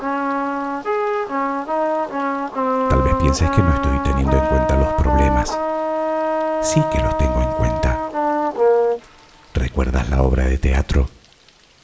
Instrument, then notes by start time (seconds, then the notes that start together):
trombone
0.00 C#4
0.85 G#4
1.27 C#4
1.67 D#4
2.09 C#4
2.54 C4
3.39 C#4
4.26 D#4
5.04 D4
5.50 D#4
8.12 D4
8.56 A#3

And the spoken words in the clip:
Tal vez pienses que no estoy teniendo en cuenta los problemas. Sí que los tengo en cuenta. ¿Recuerdas la obra de teatro?